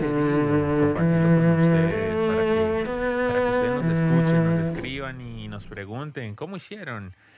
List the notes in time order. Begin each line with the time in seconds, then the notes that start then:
0.00 D3
0.97 E3
1.90 A3
2.86 B3
3.80 E3